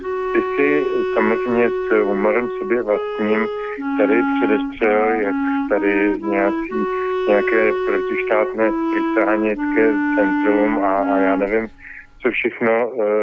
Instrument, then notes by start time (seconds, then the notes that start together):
clarinet
0.00 F#4
2.84 G#4
3.77 C#4
4.79 B3
5.21 C#4
5.68 D#4
6.19 E4
6.68 F#4
8.56 E4
9.55 D4
10.95 C#4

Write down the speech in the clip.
Ty si samozřejmě s humorem sobě vlastním tady předestřel, jak tady nějací nějaké protištátné sprisahaněcké centrum a, a já nevím, co všechno uh,